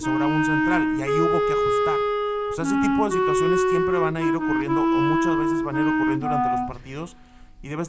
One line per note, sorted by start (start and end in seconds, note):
0.00 1.03 D#4
1.03 2.58 G#4
2.58 3.07 C#4
3.07 4.11 F#4
4.17 4.36 E4
4.36 4.62 D#4
4.65 5.68 E4
5.68 6.18 D#4
6.18 6.70 B3